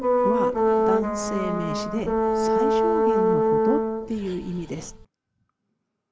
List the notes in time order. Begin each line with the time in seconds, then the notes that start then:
0.00 B3
0.54 A3
1.00 G#3
2.05 A3